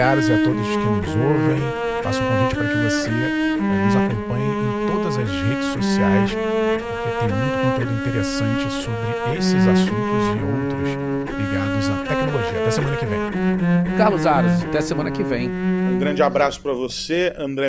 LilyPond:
\new Staff \with { instrumentName = "cello" } { \time 4/4 \tempo 4 = 117 dis'4 gis4 dis4 ais4 | c'4 d'4 dis'4 g4 | gis2~ gis16 cis'4 g8.~ | g16 a4 ais4 c'4 cis'8.~ |
cis'4~ cis'16 ais4 fis4 gis8.~ | gis16 cis4.~ cis16 cis'4. c'8 | ais8 a8 ais8 gis8 fis8 f8 fis8 dis8 | f8 dis8 cis4 fis2 | }